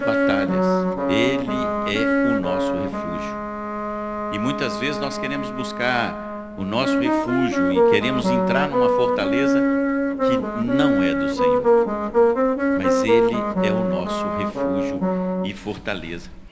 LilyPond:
\new Staff \with { instrumentName = "bassoon" } { \time 4/4 \tempo 4 = 124 cis'4 fis4 cis4 gis4 | cis'4 cis4 gis2~ | gis1~ | gis2 cis'8 dis'8 f'8 cis'8 |
ais8 gis8 fis4 b4 cis'4~ | cis'4 c'8 gis8 cis'4. b8 | ais8 gis8 ais8 c'8 cis'8 c'8 ais8 gis8 | fis4 gis4 cis4 fis4 | }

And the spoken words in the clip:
batalhas. Ele é o nosso refúgio. E muitas vezes nós queremos buscar o nosso refúgio e queremos entrar numa fortaleza que não é do Senhor. Mas Ele é o nosso refúgio e fortaleza.